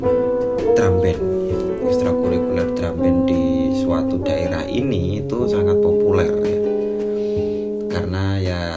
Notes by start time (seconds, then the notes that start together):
0.02 B3
0.63 A#3
1.18 F#3
1.81 B3
2.97 C4
4.21 C#4
4.78 C#3
5.39 G#3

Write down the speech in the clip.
drum band ekstrakurikuler drum band di suatu daerah ini itu sangat populer ya karena ya